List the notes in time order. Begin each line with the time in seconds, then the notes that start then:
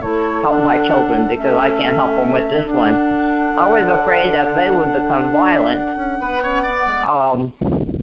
0.00 A3 E4 A4 C#5
0.45 D3 D4 F#5
1.33 A3 C#4 E5
2.64 D4 F#5
3.53 D3
5.32 D4
5.51 E5
5.73 F#5
5.96 C#4
6.19 B3 B4
6.42 C#4 C#5
6.62 B3 D5
6.86 G#3